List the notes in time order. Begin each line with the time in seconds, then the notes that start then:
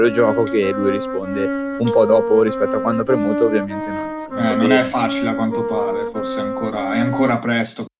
0.00 C#4
0.61 C4
1.21 C#4
1.83 A#3
2.44 C4
3.06 D4
3.68 D#4
4.29 C4
4.91 C#4
5.49 A#3
6.13 C4
6.72 C#4